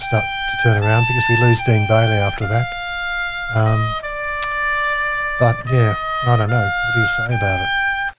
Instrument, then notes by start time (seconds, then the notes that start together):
oboe
0.00 G5
0.81 A5
1.58 G5
2.40 F5
3.65 D#5
4.02 D5
5.66 D#5
6.48 F5
7.30 G5